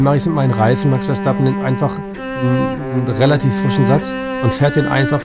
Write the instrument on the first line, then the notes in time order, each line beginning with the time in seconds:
cello
0.00 G3
2.17 C4
2.77 C3
3.38 G3
4.00 C4
4.59 D4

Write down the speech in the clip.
mache ich es mit meinen Reifen? Max Verstappen nimmt einfach einen relativ frischen Satz und fährt den einfach